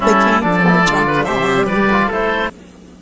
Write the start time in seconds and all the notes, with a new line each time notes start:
0.00 G3 C#4 E4 A4
0.40 F3 D4 A4 D5
0.66 E4
0.86 D3 F4
1.07 B4
1.24 C3 G4 C5 E5
1.65 G3 B4 D5
1.91 F4
2.07 A3 E4 A4 C5